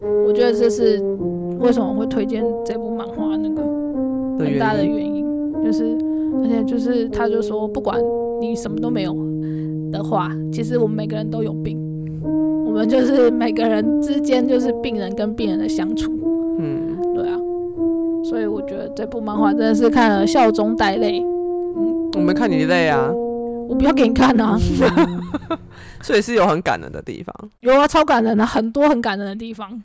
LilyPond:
\new Staff \with { instrumentName = "tuba" } { \time 4/4 \tempo 4 = 76 gis4 g8 f8 c'4 ais4 | dis'8 d'8 c'4 d'4 dis'4 | c'4 gis4 ais4 dis4~ | dis2.~ dis8 dis'8~ |
dis'4. d'4 ais4 dis'8~ | dis'8 e'4 f'4 e'4 cis'8~ | cis'8 d'4 e'4 f'4 e'8 | d'8 c'8 ais4 c'4 f4 | }